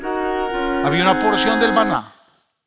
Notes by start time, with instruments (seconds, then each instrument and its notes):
0.00 bassoon D#4, clarinet F#4, oboe A#4, flute F#5
0.49 bassoon C#4, clarinet F4
0.99 bassoon C4, clarinet D#4, oboe G#4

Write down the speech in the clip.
había una porción del maná